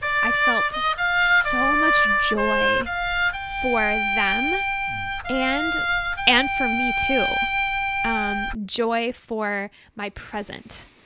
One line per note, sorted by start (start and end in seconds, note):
0.01 0.71 D5
0.71 0.95 D#5
0.97 1.44 F5
1.44 2.36 D5
2.36 2.84 C5
2.85 3.32 F5
3.32 5.23 G5
5.24 6.16 F5
6.16 8.55 G5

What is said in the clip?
i felt so much joy for them mm. and and for me too. Um, joy for my present,